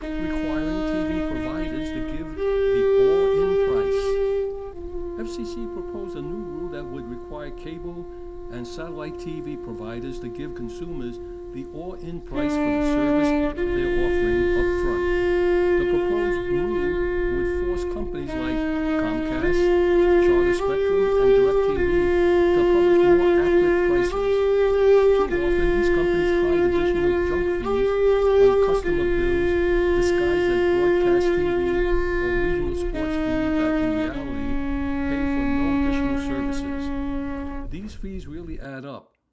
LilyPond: \new Staff \with { instrumentName = "viola" } { \time 4/4 \tempo 4 = 51 dis'2 g'2 | f'1~ | f'2~ f'8 d'4 f'8~ | f'2.~ f'8 dis'8~ |
dis'8 f'4 g'4 f'4.~ | f'8 g'4 f'2 g'8~ | g'8 f'2.~ f'8 | dis'4 cis'2. | }